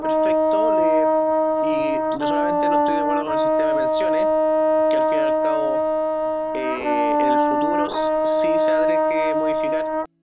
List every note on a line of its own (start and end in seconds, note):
0.00 2.18 D#4
2.18 3.25 D4
3.25 6.79 D#4
6.80 7.89 D4
7.93 10.06 D#4